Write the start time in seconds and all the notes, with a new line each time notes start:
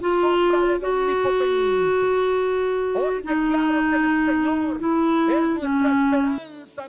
0.00 F4
0.80 F#4
3.23 D#4
4.79 E4
5.60 C#4